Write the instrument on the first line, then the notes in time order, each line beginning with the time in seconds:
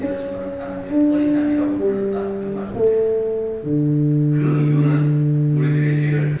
tuba
0.00 C#4
0.89 D4
1.78 G3
2.74 A3
3.63 D3